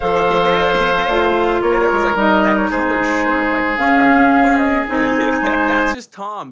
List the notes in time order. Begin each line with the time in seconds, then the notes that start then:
0.00 F3 A4 C5 F5
1.07 A3 F4
1.61 A#3 A#4 C#5
1.92 G#3
2.15 G3 D#4 D#5
2.57 C#5
2.69 G#3 G#4 C5
3.76 C#4 F5
4.57 D#5
4.87 C4 D#4 G#5
5.41 G#3 C5